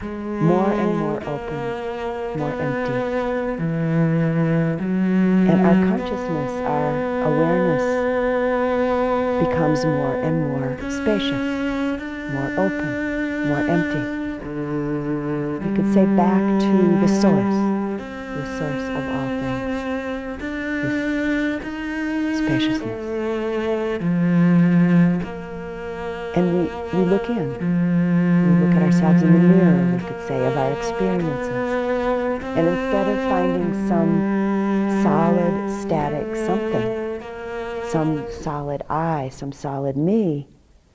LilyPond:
\new Staff \with { instrumentName = "cello" } { \time 4/4 \tempo 4 = 50 gis4 ais4 b4 e4 | fis4 b2.~ | b4 cis'4 d'2 | d4 g2 c'4~ |
c'4 d'4 dis'4 a4 | f4 ais2 f4~ | f4 ais4 b4 c'4 | g2 a4 ais4 | }